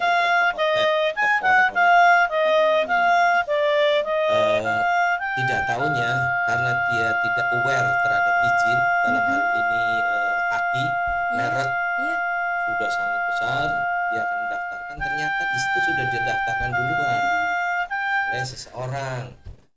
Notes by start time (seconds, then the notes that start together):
0.00 F5
0.56 D#5
1.15 G#5
1.42 F#5
1.74 F5
2.29 D#5
2.87 F5
3.46 D5
4.04 D#5
4.63 F5
5.18 G5
5.77 F5
14.99 G5
16.71 F5
17.89 G5